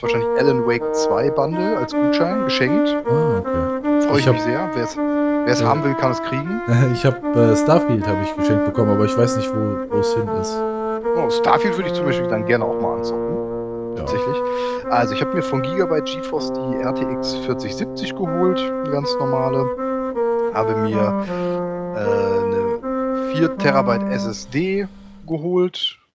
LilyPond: \new Staff \with { instrumentName = "bassoon" } { \time 4/4 \tempo 4 = 79 ais4 dis4 dis'8 d'8 c'8 d'8 | ais8 c'8 d'8 dis'4 d'4 e'8~ | e'8 f'4 d'4 dis'8 d'8 c'8~ | c'4 ais8 a4 ais4 f8~ |
f8 ais,2 b4 c'8~ | c'4. c2~ c8 | c'4 b4 c'8 ais8 a8 g8 | f4 ais4 c'4 g4 | }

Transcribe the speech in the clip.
wahrscheinlich Alan Wake 2 Bundle als Gutschein geschenkt. Ah, okay. Freue Ich ich, mich sehr. Wer es Äh, haben will, kann es kriegen. Ich habe äh, Starfield habe ich geschenkt bekommen, aber ich weiß nicht, wo wo es hin ist. Oh, Starfield würde ich zum Beispiel dann gerne auch mal anzocken. Ja. Tatsächlich. Also ich habe mir von Gigabyte GeForce die RTX 4070 geholt, eine ganz normale. Habe mir äh, eine 4 Terabyte SSD geholt,